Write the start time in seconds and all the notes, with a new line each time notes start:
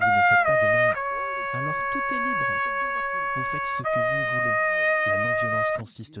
0.00 F5
0.44 D#5
0.95 C#5
3.84 D#5